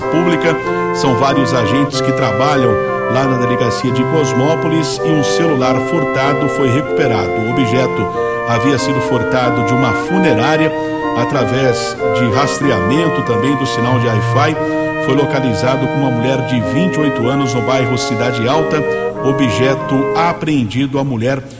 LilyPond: <<
  \new Staff \with { instrumentName = "trumpet" } { \time 4/4 \tempo 4 = 94 c''2 d''4 e''4 | d''2 c''4.~ c''16 d''16~ | d''8. e''2 f''4~ f''16~ | f''8. d''4 c''8 ais'8 f''4 g''16~ |
g''16 dis''8 ais''4 g''4 f''8 dis''8 d''16~ | d''16 dis''8 d''2 dis''4 g''16~ | g''2 dis''4 f''4~ | f''4 dis''4 cis''4 c''4 | }
  \new Staff \with { instrumentName = "horn" } { \time 4/4 g'4 a'4 b'4 c''4~ | c''4 b'4 g'2~ | g'2~ g'8. f'4 a'16~ | a'8. ais'4 a'4 ais'4~ ais'16~ |
ais'4.~ ais'16 dis''8 d''8 c''8 ais'8 a'16~ | a'8. ais'2.~ ais'16~ | ais'2 gis'2~ | gis'4 ais'4 gis'8 g'8 gis'4 | }
  \new Staff \with { instrumentName = "trombone" } { \time 4/4 e'4 f'2 g'4~ | g'8 f'16 e'16 f'4 e'4.~ e'16 b16~ | b8. c'2. f'16~ | f'4.~ f'16 dis'4 f'4 dis'16~ |
dis'4~ dis'16 f'8 g'4 c'4 f'16~ | f'2~ f'8. dis'4~ dis'16~ | dis'2. cis'4~ | cis'4. ais8 dis'2 | }
  \new Staff \with { instrumentName = "tuba" } { \time 4/4 c'4 f4 e8 d8 c4 | g2 c4.~ c16 g16~ | g8. c'4 ais4 a4 f16~ | f8. ais4 c'4 d'4 dis'16~ |
dis'4~ dis'16 d'8 c'8 ais8 a8 g8 f16~ | f8. ais4 ais,4 dis4~ dis16~ | dis2 c'4 cis'4~ | cis'4 g4 dis4 gis4 | }
>>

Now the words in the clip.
pública. São vários agentes que trabalham lá na delegacia de Cosmópolis e um celular furtado foi recuperado. O objeto havia sido furtado de uma funerária através de rastreamento também do sinal de Wi-Fi foi localizado com uma mulher de 28 anos no bairro Cidade Alta. Objeto apreendido, a mulher